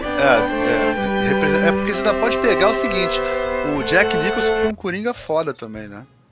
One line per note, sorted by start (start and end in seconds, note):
0.00 0.50 B3
0.00 0.97 D4
0.00 0.47 D5
0.00 1.91 G5
0.49 0.96 A3
0.49 0.94 C5
0.94 1.89 G3
0.94 3.78 G4
0.94 1.88 B4
1.89 2.81 C4
1.89 4.71 C5
1.89 3.79 E5
2.81 3.75 B3
3.77 4.71 A3
3.77 4.71 A4
3.77 4.71 F#5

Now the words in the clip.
É, é. É porque você ainda pode pegar o seguinte: o Jack Nicholson foi um Coringa foda também, né?